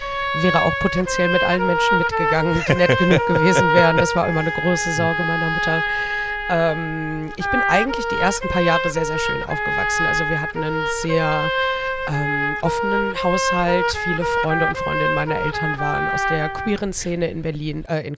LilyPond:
\new Staff \with { instrumentName = "oboe" } { \time 4/4 \tempo 4 = 114 cis''2 c''4 ais'4 | a'8 ais'8 c''4 ais'2 | gis'1~ | gis'2 g'4 ais'4 |
c''4 ais'4 gis'2 | ais'4 c''2 gis'4 | ais'4 c''4 ais'8 gis'8 ais'8 g'8 | c''4 ais'8 gis'8 g'2 | }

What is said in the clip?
wäre auch potenziell mit allen Menschen mitgegangen, die nett genug gewesen wären. Das war immer eine große Sorge meiner Mutter. Ähm, ich bin eigentlich die ersten paar Jahre sehr, sehr schön aufgewachsen. Also wir hatten einen sehr ähm, offenen Haushalt. Viele Freunde und Freundinnen meiner Eltern waren aus der queeren Szene in Berlin, äh, in